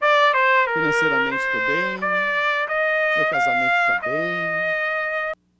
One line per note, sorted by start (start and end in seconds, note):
0.01 0.33 D5
0.33 0.66 C5
0.66 1.31 A#4
1.31 1.97 C5
2.01 2.67 D5
2.68 3.32 D#5
3.32 3.99 F5
4.02 5.34 D#5